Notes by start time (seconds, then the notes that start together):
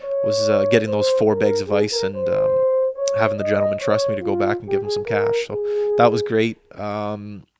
0.00 C#5
0.85 C5
1.28 A#4
1.66 G#4
1.91 A#4
2.13 C5
2.94 C#5
3.37 D#5
3.79 C#5
4.20 F4
4.67 G4
4.83 G#4
5.05 A#4
5.49 G#4